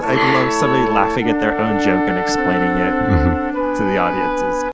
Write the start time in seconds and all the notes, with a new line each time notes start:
0.00 A3 E4 C#5 A5
1.18 D4 A4 F#5
2.36 C4
3.53 B3 B4 G#5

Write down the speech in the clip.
I love somebody laughing at their own joke and explaining it hmm to the audience is